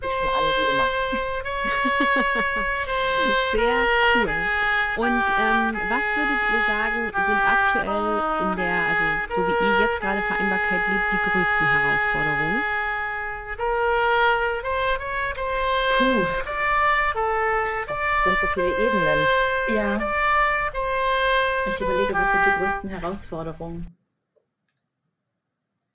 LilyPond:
\new Staff \with { instrumentName = "oboe" } { \time 4/4 \tempo 4 = 84 c''2 cis''2 | c''4 ais'4 gis'4 g'4 | gis'2 g'4 dis'4 | gis'4 ais'4 gis'2~ |
gis'2. ais'4~ | ais'8 c''8 cis''8 c''4. d''4 | a'4 d''4 c''2 | d''4 c''4. b'8 g'4 | }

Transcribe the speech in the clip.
sich schon an wie immer. Sehr cool. Und ähm, was würdet ihr sagen, sind aktuell in der, also so wie ihr jetzt gerade Vereinbarkeit liebt, die größten Herausforderungen? Puh. Das sind so viele Ebenen. Ja. Ich überlege, was sind die größten Herausforderungen?